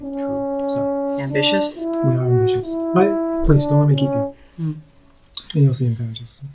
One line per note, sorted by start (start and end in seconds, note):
0.00 1.29 C#4
1.29 1.72 D4
1.76 2.19 E4
2.19 2.62 F#4
2.62 3.50 E4
3.51 3.90 D4
3.90 4.34 C#4